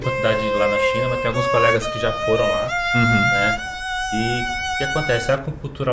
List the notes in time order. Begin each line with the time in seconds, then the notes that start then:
0.02 C5
1.33 C#5
1.81 D#5
2.68 F5
3.57 F#5